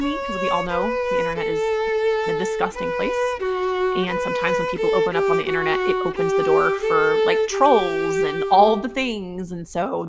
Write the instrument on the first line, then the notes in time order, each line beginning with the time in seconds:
violin
0.00 C#5
0.68 B4
1.35 A4
2.74 B4
3.39 F#4
4.07 B4
4.77 A4
5.12 G4
5.46 F#4
6.15 G4
6.81 A4
7.50 G4